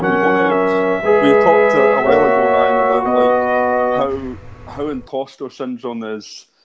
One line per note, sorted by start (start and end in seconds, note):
0.00 1.02 F#3
0.00 1.02 C#4
0.00 1.02 A#4
0.00 0.50 F#5
0.50 3.04 E5
1.02 2.04 G#3
1.02 2.04 G#4
1.02 2.01 B4
2.01 3.05 A#3
2.01 4.08 F#4
2.01 3.02 C#5
3.03 4.06 B3
3.03 4.05 B4
3.03 4.06 D#5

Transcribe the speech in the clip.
We wanted we talked a, a, while ago, Ryan, about like how how imposter syndrome is